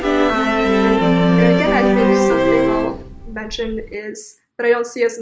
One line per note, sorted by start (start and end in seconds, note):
0.00 0.34 B3
0.00 0.33 D4
0.00 0.33 G4
0.00 1.00 E5
0.33 0.64 A3
0.33 1.63 C4
0.33 1.64 A4
0.64 0.97 G3
1.00 1.64 F3
1.00 1.96 D5
1.63 2.29 G3
1.63 2.28 B3
1.63 2.94 G4
1.96 2.94 C5
2.29 2.94 C3
2.29 2.95 E4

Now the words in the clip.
Um, and, and again, I think something I'll mention is that I don't see as